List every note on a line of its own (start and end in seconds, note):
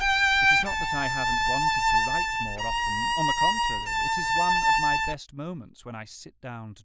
0.00 0.64 G5
0.65 2.57 A5
2.58 3.86 A#5
3.86 5.13 A5